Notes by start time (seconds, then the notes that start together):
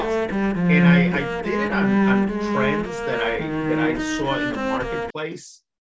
0.00 A3
0.31 G3
0.55 F3
1.17 A#3
1.44 G#3
1.71 G3
2.28 G#3
2.84 A#3
3.39 D#3
3.96 D#4
4.28 D4
4.54 C4
4.81 A#3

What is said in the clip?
years, and I, I did it on on trends that I that I saw in the marketplace,